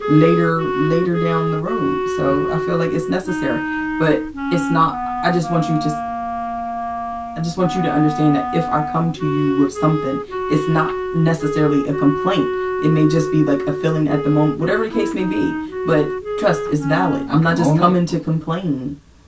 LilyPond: \new Staff \with { instrumentName = "clarinet" } { \time 4/4 \tempo 4 = 111 gis'4 fis'4 gis'4 fis'4~ | fis'2 dis'2 | cis'4 b4 ais2~ | ais2 b2~ |
b4 fis'4 gis'4 fis'4~ | fis'4 gis'4 fis'2~ | fis'2 gis'4 fis'8 e'8 | dis'4 fis'4 gis'4 cis'4 | }